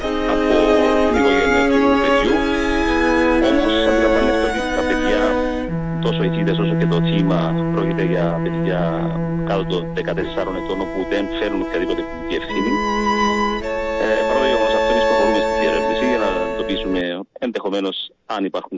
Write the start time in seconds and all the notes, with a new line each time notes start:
0.00 C4 D#4 G#4 D#5
1.13 C#4 F5
1.70 C#5
2.26 E4 G#5
2.86 B3
3.41 A3 C#5 F#5
4.54 B3 D#4 B4
5.68 E3 E4 G#5
10.24 E4
12.48 G#3 B5
13.60 A3 C#5 A5